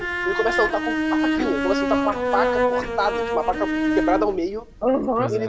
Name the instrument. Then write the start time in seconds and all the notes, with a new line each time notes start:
cello
0.00 F4
0.69 D#4
1.42 C#4
2.12 B3
2.84 A#3
3.53 D#4